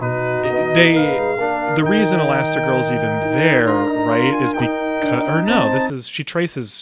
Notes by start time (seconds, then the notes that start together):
0.00 B2 D#4 F#4 B4
0.44 B3 D#5
0.91 A#3 B4 F5
1.16 G#3
1.36 A#3 D4 A#4
1.81 D#3 D#4 G5
3.21 D#4
3.64 D4 F4 A#5
3.88 D#4
4.09 F4
4.32 G#5
4.53 D#4 G5
5.00 D4
5.45 C4 C5 A5